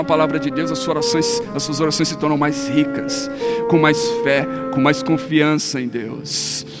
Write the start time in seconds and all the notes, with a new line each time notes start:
0.00 C#4
0.48 C4
0.95 A#3
1.44 G#3
2.41 C#4
3.38 A#3
4.32 C4